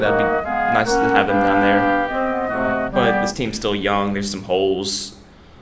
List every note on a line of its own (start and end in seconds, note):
0.00 0.42 D#3
0.00 0.42 A#3
0.00 0.41 F#4
0.00 0.44 D#5
0.42 0.84 G#3
0.42 0.87 B3
0.42 0.84 G#4
0.42 0.86 F5
0.84 1.26 A#3
0.84 1.26 C#4
0.84 1.26 F#4
0.84 1.27 F#5
1.26 2.09 B3
1.26 2.07 D4
1.26 2.48 G4
1.26 2.08 F5
2.07 2.28 C4
2.07 2.52 C4
2.07 2.91 D#5
2.28 2.49 B3
2.48 2.91 C3
2.48 2.91 A3
2.48 2.89 F#4
2.91 3.32 G3
2.91 3.32 B3
2.91 3.34 G4
2.91 3.32 D5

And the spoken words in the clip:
That'd be nice to have him down there. Right. But this team's still young. There's some holes.